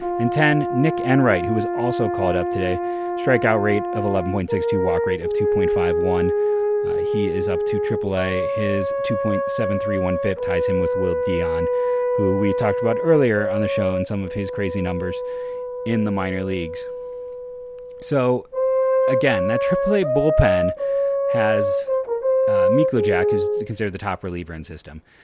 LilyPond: \new Staff \with { instrumentName = "horn" } { \time 4/4 \tempo 4 = 81 f'1~ | f'2 ais'4 gis'4~ | gis'2. cis''4~ | cis''2 b'2~ |
b'2 cis''4 b'4~ | b'1~ | b'4 c''4 cis''4 dis''4 | cis''4. c''16 ais'16 c''4 gis'4 | }